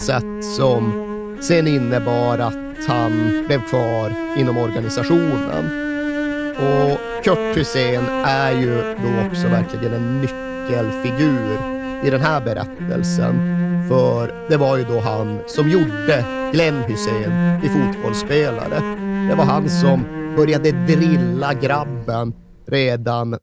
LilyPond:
\new Staff \with { instrumentName = "cello" } { \time 4/4 \tempo 4 = 87 gis2 cis'2 | dis'4 e'2 cis'4 | d'4. c'8 ais8 a8 ais8 c'8 | ais8 a8 g8 f8 c'2~ |
c'2~ c'8 f4.~ | f8 ais2 dis'8 d'8 c'8 | ais8 gis8 f8 g8 gis8 ais8 gis8 g8~ | g8 f8 dis4 f4 ais,4 | }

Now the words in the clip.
sätt som sen innebar att han blev kvar inom organisationen. Och Kurt Hussein är ju då också verkligen en nyckelfigur i den här berättelsen, för det var ju då han som gjorde Glenn Hussein till fotbollsspelare. Det var han som började drilla grabben redan